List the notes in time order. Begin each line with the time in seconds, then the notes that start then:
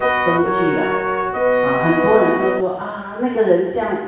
0.00 B3 F#4 B4 D#5
0.43 F#3 A#4 C#5
1.32 B3 B4 D#5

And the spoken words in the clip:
生气了，啊，很多人就说啊，那个人这样，